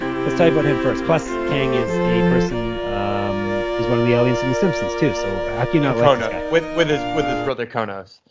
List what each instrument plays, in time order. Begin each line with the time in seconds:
0.00 cello C3, viola C4, violin E4 G4
0.63 cello C4
0.96 cello A#3
1.26 cello A3, violin F4 C5
1.57 violin G4
1.87 cello F3, viola F4, violin A4
2.50 cello A#3, violin A#4 D5
6.25 viola D#4
6.57 violin D#5
6.88 cello A#2, viola D4, violin F5
7.18 violin G#4